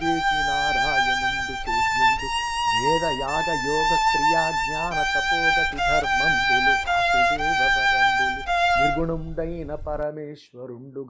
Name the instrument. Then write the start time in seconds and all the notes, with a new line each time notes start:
violin
0.00 G5
1.66 A5
2.18 A#5
3.27 A5
4.90 G5
5.77 F5
6.03 G5
6.86 F5
7.38 G5
8.46 F5